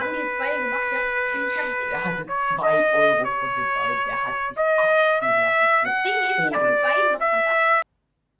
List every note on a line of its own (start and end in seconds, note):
0.00 2.27 B4
2.27 2.60 C#5
2.62 3.24 D#5
3.24 4.54 C#5
4.56 5.21 D#5
5.21 5.85 E5
5.85 6.50 F#5
6.53 7.18 D5
7.20 7.82 E5